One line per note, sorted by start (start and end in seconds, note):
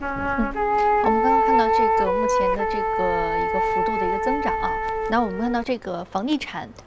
0.00 0.52 C#4
0.54 1.04 G#4
1.04 2.05 A4
2.05 2.56 B4
2.57 5.13 A4
5.13 5.64 A#4